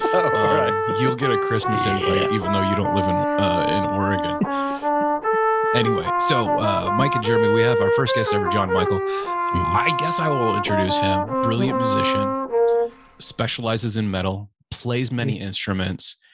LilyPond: \new Staff \with { instrumentName = "trombone" } { \time 4/4 \tempo 4 = 149 a'2. g'4 | fis'4 g'4 e'4 d'4~ | d'2. cis'4 | d'4 a'4. g'8 f'4 |
d'8 e'8 f'4 ais'2 | c''8 gis'8 f'8 ais'16 gis'16 g'4 f'4~ | f'2~ f'8 dis'8 d'4 | c'8. g16 c'2 ais4 | }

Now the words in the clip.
oh, all Um, right. You'll get a Christmas Yeah. invite, even though you don't live in uh, in Oregon. anyway, so uh, Mike and Jeremy, we have our first guest ever, John Michael. Mhm. I guess I will introduce him. Brilliant musician, specializes in metal, plays many instruments,